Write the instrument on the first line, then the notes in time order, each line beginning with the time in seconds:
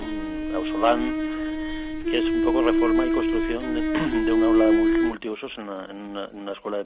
viola
0.00 D#4
2.04 E4
3.61 D#4
4.10 E4